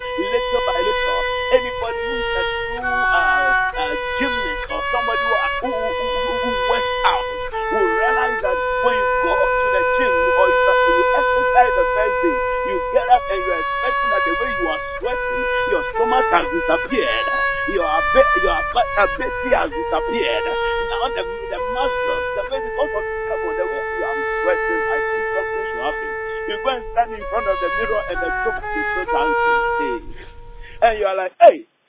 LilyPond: \new Staff \with { instrumentName = "oboe" } { \time 4/4 \tempo 4 = 64 b'2 ais'4 fis'4 | b'4 cis''4 b'2 | a'4 b'2.~ | b'2 cis''2 |
b'4 a'8 b'8 cis''4 d''4 | cis''8 b'8 ais'2 b'4 | a'1~ | a'4 cis''4 fis'8 gis'8 ais'4 | }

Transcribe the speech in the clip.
little by little. Anybody who is a true uh, uh, gymnast or somebody who, who, who, who, works out will realize that when you go to the gym or you, you exercise the first day, you get up and you're expecting that the way you are sweating, your stomach has disappeared, your, your ability has disappeared. Now the, the muscles, the way because of come on, the way you are sweating, I think something should happen. You go and stand in front of the mirror and the stomach is still dancing. Hey. And you are like, hey,